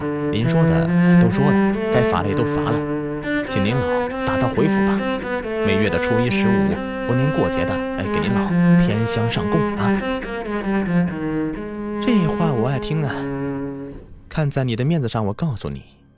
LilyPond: \new Staff \with { instrumentName = "cello" } { \time 4/4 \tempo 4 = 138 d4 e4 f4 g4 | a4 d2~ d8 d'8 | c'8 b4 c'4 g4 c'8 | b8 a4 b4 g4 c'8~ |
c'2~ c'8 gis8 g8 f8~ | f8 ais4 gis4 g8 c'8 ais8 | gis8 g8 f8 dis4 gis4.~ | gis2 cis2 | }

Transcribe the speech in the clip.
您说的都说了，该罚的也都罚了，请您老打道回府吧。每月的初一、十五，逢年过节的，哎，给您老添香上供啊。”这话我爱听啊！看在你的面子上，我告诉你，